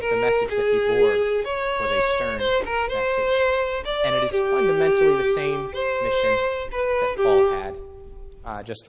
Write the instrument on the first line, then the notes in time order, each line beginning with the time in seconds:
violin
0.00 A#4
0.49 G#4
1.44 C#5
2.39 C5
2.65 A#4
2.88 C5
3.85 D5
4.31 G4
5.73 C5
6.71 B4
7.16 G4